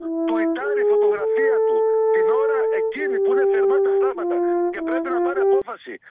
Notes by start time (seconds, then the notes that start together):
0.00 E4
0.60 G#4
1.18 A4
2.96 G4
4.15 F4
4.76 E4
5.05 F4
5.33 G4